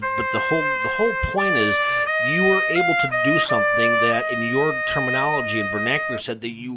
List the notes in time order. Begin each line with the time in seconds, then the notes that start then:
0.02 C5
1.37 D5
2.05 D#5
2.74 F5
3.10 D#5
3.48 D5
4.12 D#5